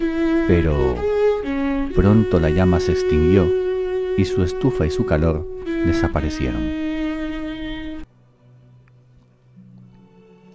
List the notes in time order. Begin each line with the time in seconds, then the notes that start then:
0.00 E4
0.70 F#4
0.96 G#4
1.43 C#4
1.90 F#4
5.65 E4
6.17 D#4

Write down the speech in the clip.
pero pronto la llama se extinguió y su estufa y su calor desaparecieron.